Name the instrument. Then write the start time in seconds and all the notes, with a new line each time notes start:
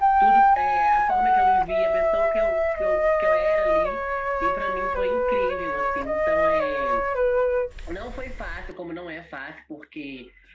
flute
0.00 G5
0.55 G#5
1.09 F#5
1.67 E5
2.75 D#5
3.85 C#5
4.95 B4
5.49 C#5
6.05 D#5
6.60 C#5
7.15 B4